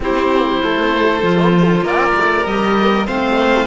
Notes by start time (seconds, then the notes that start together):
0.00 C4 E4 G4 C5
0.63 A3 A4
1.22 F3 F4
1.81 A#3 A#4 D5
2.15 A3
2.45 G3 G4 D#5
3.06 A3 C4 C5 F5